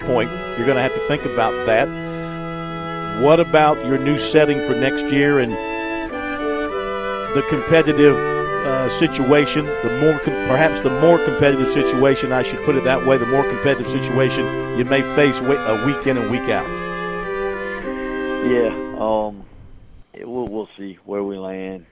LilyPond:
<<
  \new Staff \with { instrumentName = "oboe" } { \time 4/4 \tempo 4 = 101 e''2 dis''4 e''4~ | e''2.~ e''16 fis''8.~ | fis''8. g''8 a''4 g''8 fis''8 e''8.~ | e''4~ e''16 d''2 e''8.~ |
e''16 f''4 g''4 f''4 e''8 d''16~ | d''16 e''8 f''8 d''2 c''8.~ | c''4 e''4 f''4 dis''8 d''8~ | d''2 c''2 | }
  \new Staff \with { instrumentName = "viola" } { \time 4/4 b'1~ | b'2~ b'16 a'4.~ a'16~ | a'2~ a'16 d''4.~ d''16~ | d''16 cis''4 a'4 b'4 c''8.~ |
c''4~ c''16 b'4 a'4 g'8.~ | g'16 c''2 b'4 g'8.~ | g'4 c''4 d''4 c''4~ | c''4 b'4 g'2 | }
  \new Staff \with { instrumentName = "cello" } { \time 4/4 gis'2 fis'4 gis'4~ | gis'2~ gis'16 e'4 d'8.~ | d'4~ d'16 e'4 d'4 b'8.~ | b'16 a'8 g'8 fis'4 g'4.~ g'16~ |
g'16 a'4 d'4 c'8 d'8 e'8.~ | e'16 a'2 g'8 f'8 e'8.~ | e'4 g'4 gis'4 g'4 | gis'4 g'8 f'8 dis'2 | }
  \new Staff \with { instrumentName = "tuba" } { \time 4/4 e8 fis8 gis8 a8 b4 e4~ | e2~ e16 cis'4 d'8.~ | d'4~ d'16 cis'4 b8 a8 g8.~ | g16 a4 d4 g4 c'8 b16~ |
b16 a4 g4 a8 b8 c'8 b16~ | b16 a8 g8 f4 g4 c8.~ | c4 c'4 b4 c'4 | f4 g4 c'2 | }
>>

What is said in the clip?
point you're going to have to think about that. What about your new setting for next year and the competitive uh, situation? The more, com- perhaps, the more competitive situation. I should put it that way. The more competitive situation you may face a week in and week out. Yeah, um, we'll we'll see where we land.